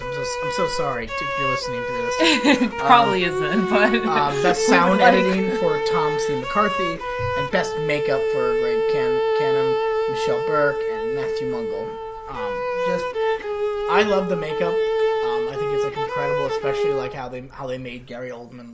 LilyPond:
\new Staff \with { instrumentName = "violin" } { \time 4/4 \tempo 4 = 112 b'2 cis''4 b'4~ | b'4 ais'4 fis'2 | gis'8 a'8 b'4 a'2 | cis''4 b'4 a'2~ |
a'1~ | a'2. b'4~ | b'8 a'8 gis'2 a'4~ | a'4 gis'8. a'16 b'8. a'16 gis'4 | }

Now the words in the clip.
I'm so. I'm so sorry if you're listening to this. Probably isn't, but Uh, best sound like- editing for Tom C. McCarthy, and best makeup for Greg Can- Cannom, Michelle Burke, and Matthew Mungle. Um, just, I love the makeup. Um, I think it's like incredible, especially like how they how they made Gary Oldman